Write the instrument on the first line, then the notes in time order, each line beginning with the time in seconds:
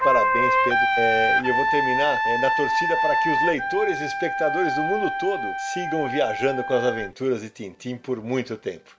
trumpet
0.00 C5
0.69 G5
1.43 A5
3.57 G5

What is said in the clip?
Parabéns, Pedro. É, e eu vou terminar é, na torcida para que os leitores e espectadores do mundo todo sigam viajando com as aventuras de Tintim por muito tempo.